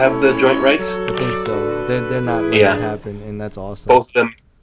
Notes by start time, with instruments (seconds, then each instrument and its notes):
0.00 bassoon A3, viola C#4, clarinet E4, oboe C#5
0.37 bassoon G#3
0.76 bassoon F#3, viola F#4, clarinet A4
1.12 oboe D5
1.46 bassoon D3, oboe B4
2.21 bassoon E3, viola E4, clarinet G#4
2.59 viola D4